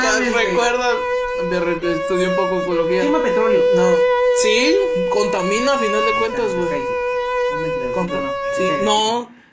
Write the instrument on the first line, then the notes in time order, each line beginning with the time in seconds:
violin
0.00 B4
1.82 C#5
2.70 B4
5.39 C#5
6.28 B4
8.08 C#5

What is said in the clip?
que mames, recuerda. Estudió un poco ecología. Quema petróleo. No. Sí, contamina a final de cuentas, güey. Sí. Un ventilador. Conta- no. Sí, no.